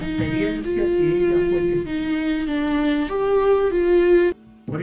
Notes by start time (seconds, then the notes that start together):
0.00 D#4
0.64 F4
1.85 D#4
2.47 D4
3.09 G4
3.71 F4